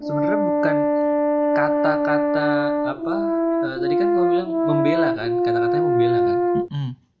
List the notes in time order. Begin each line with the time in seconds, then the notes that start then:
0.00 D4
2.97 E4
3.75 F4
4.43 E4
5.21 F4